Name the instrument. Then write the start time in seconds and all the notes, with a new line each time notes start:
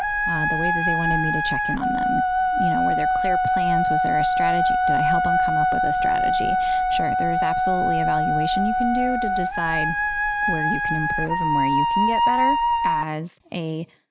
flute
0.00 G#5
1.78 F#5
9.51 G#5
11.28 A#5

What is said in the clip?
uh, the way that they wanted me to check in on them? You know, were there clear plans? Was there a strategy? Did I help them come up with a strategy? Sure, there is absolutely evaluation you can do to decide where you can improve and where you can get better as a